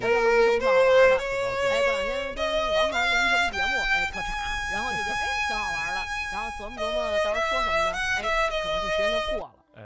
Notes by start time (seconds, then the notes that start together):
0.01 A#4
0.59 C5
1.18 C#5
2.36 D#5
2.91 F5
3.52 G5
4.13 G#5
6.77 D#5
7.34 E5
7.93 F#5
8.22 E5
8.50 D#5